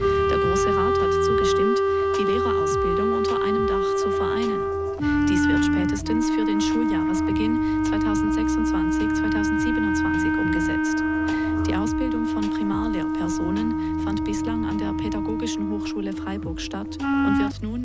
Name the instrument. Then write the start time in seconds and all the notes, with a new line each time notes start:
clarinet
0.00 G4
4.99 D4
6.01 D#4
16.99 C#4